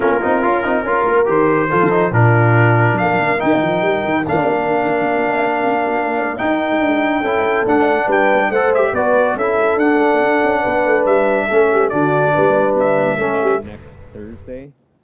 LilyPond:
<<
  \new Staff \with { instrumentName = "trumpet" } { \time 4/4 \tempo 4 = 141 ais'2. c''4~ | c''4 ais'2 f''4 | g''2 f''2~ | f''2. g''4~ |
g''2 fis''4 g''4 | fis''8 e''8 d''4 e''4 fis''4~ | fis''2 e''2 | d''2 e''2 | }
  \new Staff \with { instrumentName = "horn" } { \time 4/4 f'2 ais'2 | a'4 f'2 ais'4~ | ais'1~ | ais'1~ |
ais'4 a'2 b'4 | c''4 b'4 a'2~ | a'4 b'2 a'8 g'8 | fis'4 b'2 a'8 g'8 | }
  \new Staff \with { instrumentName = "trombone" } { \time 4/4 cis'8 dis'8 f'8 dis'8 f'4 g'4 | f'8 dis'8 d'2. | dis'2 d'2~ | d'2. dis'4~ |
dis'4 e'4 d'2 | a'8 g'8 fis'4 e'4 d'4~ | d'2. cis'4 | d'2. cis'4 | }
  \new Staff \with { instrumentName = "tuba" } { \time 4/4 ais8 c'8 cis'8 c'8 cis'8 ais8 dis4 | f4 ais,2 ais4 | dis8 f8 g8 dis8 ais2~ | ais2. dis'4 |
d'4 cis'4 d'4 g4 | a4 b4 cis'4 d'4~ | d'8 cis'8 b8 a8 g4 a4 | d4 g2 a4 | }
>>